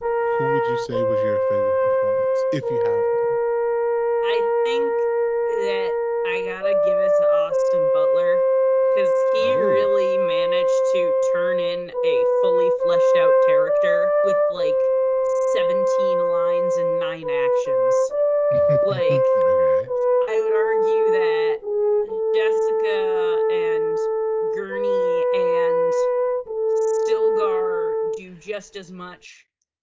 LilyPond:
\new Staff \with { instrumentName = "horn" } { \time 4/4 \tempo 4 = 68 ais'4 c''2 ais'4~ | ais'2.~ ais'8 d''8~ | d''8 c''2.~ c''8~ | c''4. b'4 c''4 d''8~ |
d''8 c''2. b'8 | c''8 d''4 c''4 b'8 a'4~ | a'8 gis'8 a'2. | b'2 a'2 | }